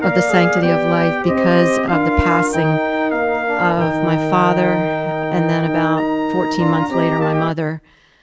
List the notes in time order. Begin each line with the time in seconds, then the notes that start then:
0.00 A#3 A#4 D5 F5
0.30 G#4
0.62 B3 G4 G5
1.22 C4 C5 D#5
1.88 D4 F4 A#4 F5
2.52 D#4 G5
3.11 A#3 F5
3.47 D4
3.76 D#3 D#4 G5
5.64 D#4
5.96 A#5
6.58 D4 F4
6.89 C4 G4 D#5
7.17 A#3 A5
7.33 G5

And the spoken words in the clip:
of the sanctity of life because of the passing of my father, and then about 14 months later, my mother.